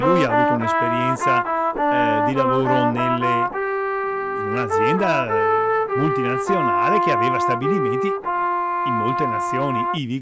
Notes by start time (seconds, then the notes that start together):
0.00 C4
0.30 D4
0.60 E4
1.20 F4
1.45 E4
1.77 D4
2.34 C4
2.64 D4
2.97 E4
3.21 F4
3.53 G4
4.69 A4
4.98 E4
5.28 A4
5.87 G4
6.46 F4
7.61 G4
8.24 F4